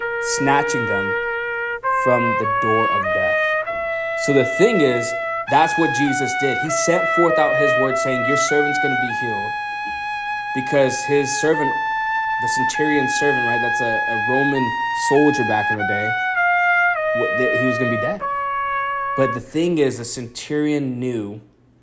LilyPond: \new Staff \with { instrumentName = "trumpet" } { \time 4/4 \tempo 4 = 99 ais'2. c''4 | cis''4 dis''4 e''2~ | e''4 gis''4 fis''4 e''4 | dis''4 e''4 fis''4 gis''4~ |
gis''2. a''4~ | a''4 gis''2. | ais''4 gis''4 fis''4 f''4 | dis''2 cis''2 | }